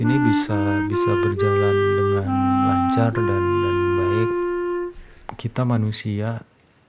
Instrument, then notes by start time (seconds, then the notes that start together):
clarinet
0.00 D4
0.46 D#4
0.89 F4
1.35 G4
2.22 C4
3.12 F4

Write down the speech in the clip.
ini bisa bisa berjalan dengan lancar dan dan baik. Kita manusia